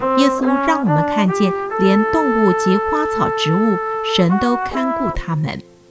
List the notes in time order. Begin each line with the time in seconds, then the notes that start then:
0.00 C4
0.43 C#4
0.86 D4
1.27 G4
1.70 A4
4.29 F#4
4.73 E4